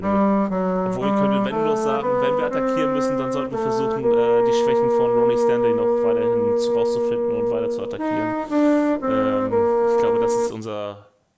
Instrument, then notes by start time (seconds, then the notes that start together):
bassoon
0.02 G3
0.49 F#3
1.00 G3
1.50 A3
2.00 B3
2.49 C4
3.51 A3
4.01 A#3
7.97 D#4
8.49 D4
9.00 C4
9.50 A#3